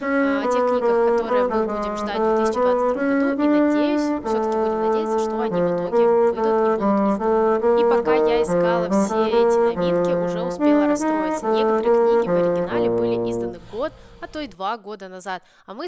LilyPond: \new Staff \with { instrumentName = "bassoon" } { \time 4/4 \tempo 4 = 142 cis'4 b4 ais4 b8 a8 | gis4 a4 b4 cis'4 | d'2 a2~ | a4 f4 ais4 a4 |
g4 a4 ais4 dis4 | f4 g8 a8 ais4 f4~ | f4 d'4 dis'4 a4 | ais4 f4 ais,2 | }